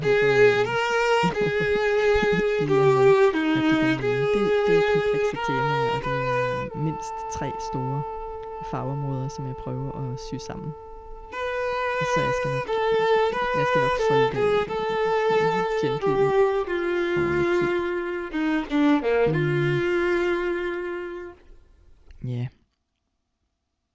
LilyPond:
\new Staff \with { instrumentName = "violin" } { \time 4/4 \tempo 4 = 90 gis'4 ais'4 gis'2 | g'4 dis'4 gis'2 | ais'4 b'4 a'2~ | a'1~ |
a'4 b'2 a'4 | b'4 a'8 gis'8 a'2 | g'4 f'2~ f'8 dis'8 | d'8 ais8 f'2. | }